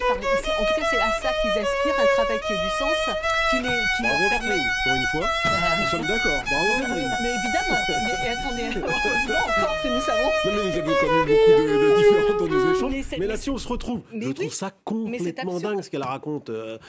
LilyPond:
\new Staff \with { instrumentName = "violin" } { \time 4/4 \tempo 4 = 149 b'8 cis''8 dis''4 e''4 dis''4 | cis''2 dis''2 | e''4 fis''4 gis''4 fis''4~ | fis''4 e''2 fis''4 |
gis''4 fis''2.~ | fis''2 gis''4 fis''8 e''8 | dis''2. cis''8 b'8 | a'4 gis'2 fis'4 | }